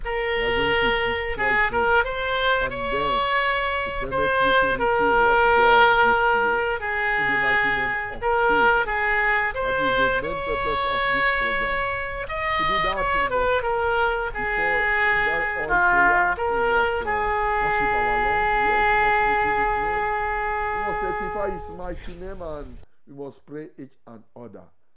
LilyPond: \new Staff \with { instrumentName = "oboe" } { \time 4/4 \tempo 4 = 88 ais'2 gis'8 ais'8 c''4 | cis''2 c''4 ais'4~ | ais'2 gis'2 | ais'4 gis'4 c''4 cis''4~ |
cis''2 dis''4 cis''8 b'8 | ais'4 gis'2 f'4 | ais'4 gis'2.~ | gis'1 | }